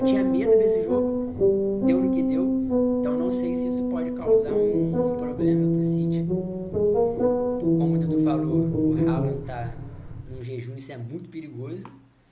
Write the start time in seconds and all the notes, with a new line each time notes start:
0.00 C4
0.44 A3
0.88 B3
1.39 G3
1.81 C4
2.69 B3
4.25 A3
4.49 G#3
4.72 E3
4.92 B3
5.39 E3
6.28 F#3
6.73 G#3
6.94 A#3
7.19 B3
7.62 E3
8.06 D#3
8.49 E3
8.74 D#3
8.97 E3
9.16 C#3